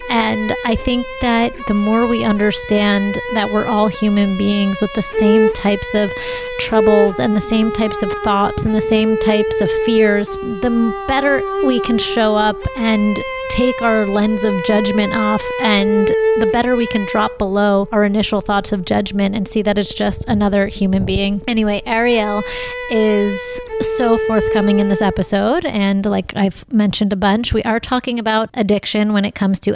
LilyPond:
\new Staff \with { instrumentName = "viola" } { \time 4/4 \tempo 4 = 76 b'4 c''4 cis''4 b'4~ | b'4 cis''4. a'8 b'4~ | b'8 a'8 gis'2 a'4~ | a'4 g'2. |
c''2 b'4 c''8 b'8 | a'4 b'4 a'2~ | a'1 | b'2 a'2 | }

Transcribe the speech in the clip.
And I think that the more we understand that we're all human beings with the same types of troubles and the same types of thoughts and the same types of fears, the better we can show up and take our lens of judgment off and the better we can drop below our initial thoughts of judgment and see that it's just another human being. Anyway, Arielle is so forthcoming in this episode. And like I've mentioned a bunch, we are talking about addiction when it comes to